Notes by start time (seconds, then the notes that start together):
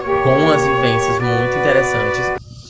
0.00 A#3 G4 C#5
1.19 B3 F#4 B4 D5